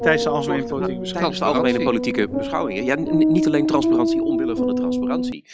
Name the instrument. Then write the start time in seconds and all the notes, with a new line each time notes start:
tuba
0.00 A#3
0.77 F#3
1.52 B3
2.32 C#4
3.06 D#4
3.81 E4
4.56 B3